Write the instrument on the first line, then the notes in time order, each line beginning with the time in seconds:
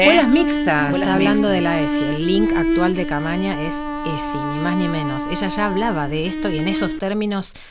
viola
0.00 D4
0.75 C#4
1.47 D4
2.21 E4
2.93 D4
6.24 D#4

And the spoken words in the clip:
Escuelas mixtas. Está hablando de la ESI. El link actual de Camaña es ESI, ni más ni menos. Ella ya hablaba de esto y en esos términos,